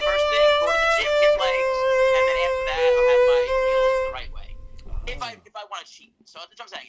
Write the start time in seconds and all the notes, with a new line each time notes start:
0.00 D5
0.67 E5
1.03 D5
1.38 C5
2.76 B4
3.46 C5